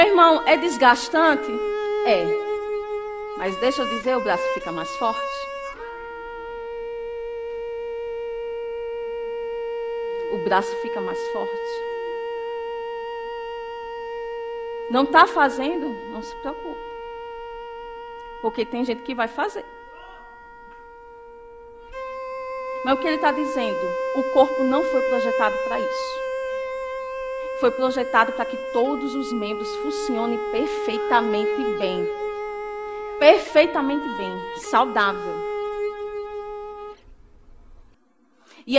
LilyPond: \new Staff \with { instrumentName = "violin" } { \time 4/4 \tempo 4 = 52 ais'4 gis'2 cis''8 c''8 | cis''4 ais'2.~ | ais'1~ | ais'1~ |
ais'2. c''4~ | c''1~ | c''4 gis'2.~ | gis'4 ais'4 gis'2 | }